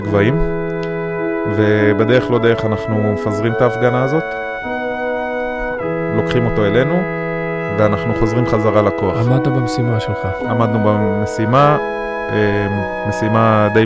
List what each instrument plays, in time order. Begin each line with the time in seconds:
0.00 tuba E3, trombone E4, horn G#4, trumpet B4
1.17 tuba E4
1.77 tuba D4
2.32 tuba C#4, horn A4, trumpet E5
2.90 tuba B3, horn G#4
3.47 tuba A3, horn C#5, trumpet F#5
4.62 tuba B3, trombone D#4, horn B4
5.78 tuba E3, trombone G#4, trumpet E5
8.10 tuba E4
9.25 tuba D#4, trombone F#4, trumpet F#5
9.82 tuba C#4, trombone E4
10.40 tuba B3, trombone D#4
10.97 tuba A3
11.55 tuba G#3, trombone E4, trumpet G#5
12.71 tuba F#3, trombone D#4